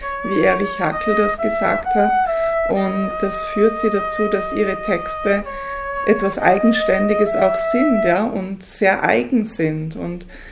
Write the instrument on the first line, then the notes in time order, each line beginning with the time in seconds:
flute
0.01 C#5
0.90 D#5
1.37 E5
1.83 F#5
2.26 E5
2.74 D#5
5.43 C#5
6.37 D#5
7.25 E5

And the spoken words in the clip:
wie Erich Hackel das gesagt hat. Und das führt sie dazu, dass ihre Texte etwas Eigenständiges auch sind, ja, und sehr eigen sind und